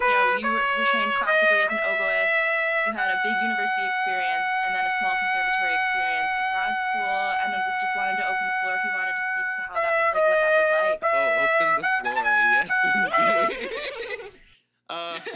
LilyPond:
\new Staff \with { instrumentName = "trumpet" } { \time 4/4 \tempo 4 = 142 b'4 cis''2 dis''4 | e''2. fis''4~ | fis''1~ | fis''1~ |
fis''1~ | fis''2. e''4 | dis''2 e''2 | fis''8 gis''16 a''16 gis''4 fis''4 e''4 | }